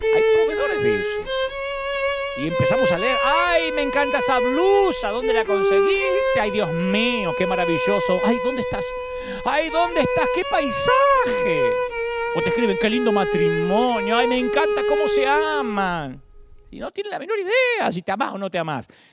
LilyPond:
\new Staff \with { instrumentName = "violin" } { \time 4/4 \tempo 4 = 121 a'4 gis'4. c''8 cis''4~ | cis''4 c''4 cis''4 b'4~ | b'2~ b'8 a'8 g'4 | c''4 b'2.~ |
b'2.~ b'8 ais'8 | b'4 cis''4. b'4. | ais'2 gis'2 | ais'4 gis'2. | }